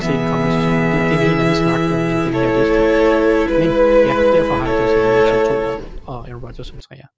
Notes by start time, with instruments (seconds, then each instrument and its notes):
0.00 cello E3, viola B3, violin G#4 E5
1.19 viola E4
2.30 cello A3, violin A4 C#5
3.47 cello G#3, violin B4
4.61 cello A3, violin A4 C#5